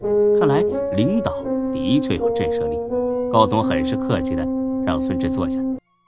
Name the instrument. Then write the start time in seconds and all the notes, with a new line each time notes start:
tuba
0.02 G#3
0.71 C#4
1.44 C4
2.19 A#3
2.89 B3
3.60 C4